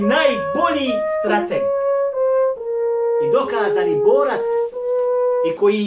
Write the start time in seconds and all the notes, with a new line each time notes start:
0.00 C#5
0.86 D#5
1.27 F4
1.50 C#5
2.13 C5
2.56 A#4
3.42 G#4
4.27 A#4
4.72 B4